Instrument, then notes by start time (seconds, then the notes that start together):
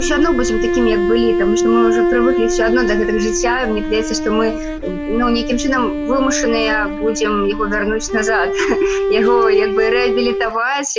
viola
0.00 F4
3.61 D#4
4.81 D4
8.08 G4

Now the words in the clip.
все одно будем таким як былі там что мы уже привыкли все одно до гэтых жыцця мне кажется что мы ну нейкім чынам вымушаныя будем его вярнуць назад яго як бы реабілітаваць